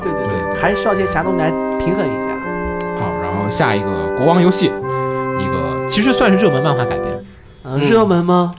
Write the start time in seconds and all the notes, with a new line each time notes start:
0.00 G3 D4 B4 D5
0.58 G4
1.19 C4 D#4 G4 C5
2.42 F3 D4 G#4
3.59 G3 G4 B4
4.80 C3 C4 C5
6.01 G3 B3 D5
6.62 F4